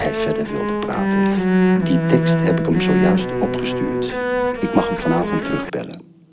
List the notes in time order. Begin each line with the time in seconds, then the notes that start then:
0.00 A3
0.46 G#3
0.95 G3
1.37 F#3
1.80 E3
2.74 F#3
3.19 B2
4.11 B3
4.55 A#3
5.01 B3
5.22 G#3
5.42 C#4